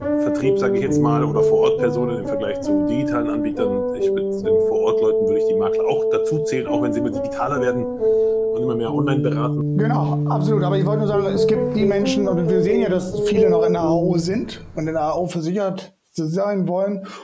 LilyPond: \new Staff \with { instrumentName = "tuba" } { \time 4/4 \tempo 4 = 135 d'4 g4 d4 a4 | b4 cis'4 d'2 | b4 g4 a2~ | a2. d'4 |
cis'4 b4 a2 | d1~ | d4 g8 a8 b8 g8 c'8 b8 | a8 g8 fis8 gis8 a4 e4 | }